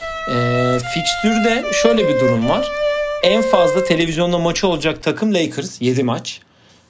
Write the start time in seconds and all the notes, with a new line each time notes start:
0.00 E5
0.83 F5
1.63 D5
1.98 C5
2.41 D5
3.21 C5